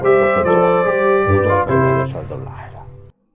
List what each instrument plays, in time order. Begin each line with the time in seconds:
0.00 tuba G3, trombone G4, horn C5, trumpet E5
0.44 tuba F3, trombone A4, trumpet D5
0.85 tuba G3, trombone G4
1.25 tuba G2, horn B4
1.49 trombone F4
1.67 tuba C3, trombone E4, horn G4, trumpet C5